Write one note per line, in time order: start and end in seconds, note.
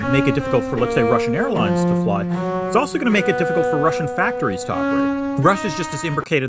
0.01 0.38 C#4
0.38 0.77 C4
0.78 1.56 A#3
1.57 2.34 F3
2.34 3.12 F#3
3.14 4.70 B3
4.70 5.42 C#4
5.42 6.20 D#4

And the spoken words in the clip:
make it difficult for, let's say, Russian airlines to fly. It's also going to make it difficult for Russian factories to operate. Russia is just as imbricated